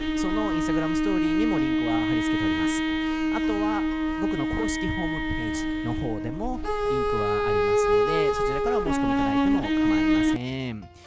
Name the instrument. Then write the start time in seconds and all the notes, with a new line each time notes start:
viola
0.00 D#4
6.64 G#4
8.86 C#4
9.63 D#4